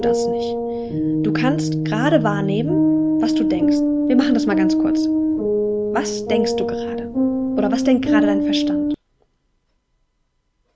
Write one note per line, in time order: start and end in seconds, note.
0.00 0.89 A#3
0.89 2.67 D#3
2.67 3.57 D#4
3.58 4.47 D4
4.47 5.36 D#4
5.37 6.26 G#3
6.26 7.14 A#3
7.14 8.04 C4
8.04 8.94 D4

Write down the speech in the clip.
das nicht. Du kannst gerade wahrnehmen, was du denkst. Wir machen das mal ganz kurz. Was denkst du gerade? Oder was denkt gerade dein Verstand?